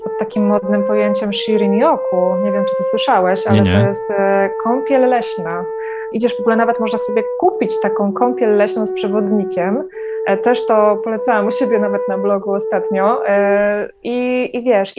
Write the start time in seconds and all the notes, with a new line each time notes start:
0.00 A4
0.31 B4
0.62 C5
1.29 A#4
1.90 C5
3.10 A4
6.21 B4
7.46 A4
8.06 F#4
9.93 A4
11.13 B4
12.40 A4
13.32 G4